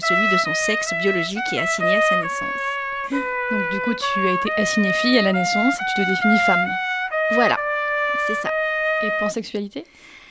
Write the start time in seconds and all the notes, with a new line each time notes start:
0.02 E5
0.44 D#5
0.85 E5
1.35 F#5
1.57 E5
1.79 D#5
2.22 C#5
3.12 B4
4.00 C#5
4.45 D#5
5.33 F5
5.78 F#5
6.21 F5
6.65 F#5
7.11 D#5
7.56 D5
8.44 D#5